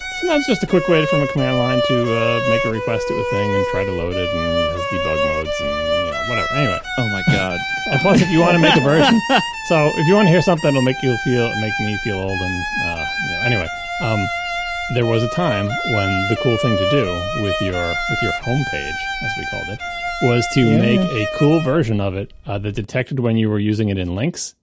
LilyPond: \new Staff \with { instrumentName = "violin" } { \time 4/4 \tempo 4 = 88 fis''4 cis''4 d''4 cis''4 | b'2 d''4 cis''4 | d''4 e''4 fis''4 g''4 | a''4 ais''4 a''4. ais''8 |
g''2 gis''4 g''4 | f''2 dis''4 f''4 | d''4 dis''4 f''4 g''4~ | g''4 f''4. dis''4. | }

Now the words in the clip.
sometimes just a quick way to, from a command line to uh, make a request to a thing and try to load it, and it has debug modes and you know whatever. Anyway, oh my god. and plus, if you want to make a version, so if you want to hear something, it'll make you feel make me feel old and uh, you know. Anyway, um, there was a time when the cool thing to do with your with your homepage, as we called it, was to Yeah, make yeah. a cool version of it uh, that detected when you were using it in Lynx,